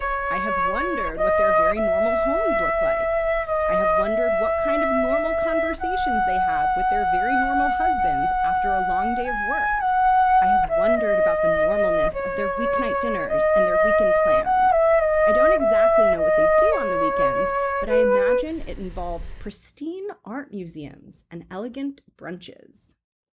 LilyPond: \new Staff \with { instrumentName = "flute" } { \time 4/4 \tempo 4 = 104 cis''2 dis''4 e''4~ | e''2 dis''4 e''4~ | e''2 fis''2~ | fis''1 |
gis''4 fis''4. e''8 dis''4~ | dis''4 cis''2 dis''4~ | dis''4 fis''8 e''8 dis''4 e''4 | dis''4 cis''2 b'4 | }